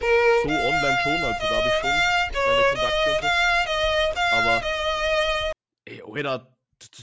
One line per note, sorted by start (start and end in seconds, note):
0.01 0.47 A#4
0.48 1.39 F5
1.39 1.83 D#5
1.83 2.29 F5
2.33 2.75 C#5
2.75 3.21 D#5
3.21 3.66 F5
3.66 4.12 D#5
4.15 4.61 F5
4.61 5.53 D#5